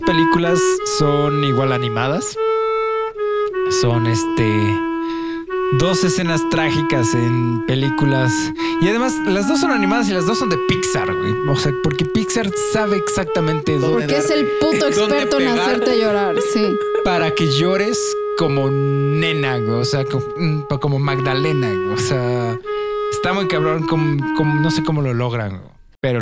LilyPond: \new Staff \with { instrumentName = "clarinet" } { \time 4/4 \tempo 4 = 77 e'8 fis'8 gis'2 a'4 | gis'8 fis'8 e'2 fis'4 | e'2 dis'4 e'8 dis'8 | cis'4 fis'2. |
gis'4 a'8 fis'8 gis'2~ | gis'1~ | gis'2. fis'4~ | fis'4 gis'4 fis'8 e'8 dis'4 | }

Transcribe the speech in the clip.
películas son igual animadas. Son este dos escenas trágicas en películas. Y además, las dos son animadas y las dos son de Pixar, güey. O sea, porque Pixar sabe exactamente dónde. Porque es el puto ¿Dónde experto en hacerte llorar. Sí. Para que llores como nena, güey. O sea, como, mm, como Magdalena. güey. O sea, está muy cabrón. Como, como- no sé cómo lo logran, güey, pero